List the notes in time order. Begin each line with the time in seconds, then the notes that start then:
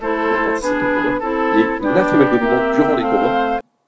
0.00 A3 E4 A4 C5
0.60 B3 D4 G#4 B4
1.19 C4 E4 A4
1.79 B3 D4 G4 D5
2.39 A#3 C4 E5
2.98 A3 C5 F5